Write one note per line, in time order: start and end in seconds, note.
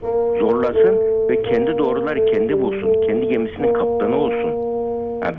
0.02 0.73 A#3
0.73 1.44 A3
1.45 2.15 A#3
2.15 2.48 A3
2.48 2.81 G3
2.81 3.53 A3
3.59 5.34 A#3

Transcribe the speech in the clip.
Zorlasın ve kendi doğruları kendi bulsun. Kendi gemisinin kaptanı olsun. Yani